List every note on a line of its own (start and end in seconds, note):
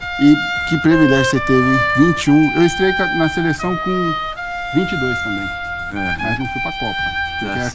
0.00 0.87 F5
0.89 1.34 C5
1.34 2.23 D5
2.25 3.58 G5
3.58 4.36 D#5
4.36 5.92 F5
5.95 6.17 G5
6.18 6.39 G#5
6.39 7.72 G5